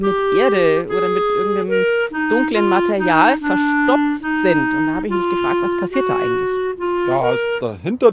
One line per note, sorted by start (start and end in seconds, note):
0.01 0.85 G4
0.87 1.67 G#4
1.67 2.09 A#4
2.10 2.52 D#4
2.52 2.94 F4
2.96 3.39 D#4
3.40 4.19 D4
4.19 5.04 D#4
5.08 5.89 F4
5.89 6.74 F#4
6.77 7.19 F4
7.20 7.62 A#4